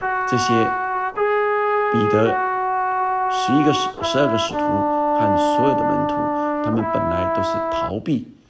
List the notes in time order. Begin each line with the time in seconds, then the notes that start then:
0.01 F#4
1.16 G#4
2.25 F#4
4.00 E4
4.51 D4
6.79 E4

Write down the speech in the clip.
这些彼得十一个使十二个使徒和所有的门徒，他们本来都是逃避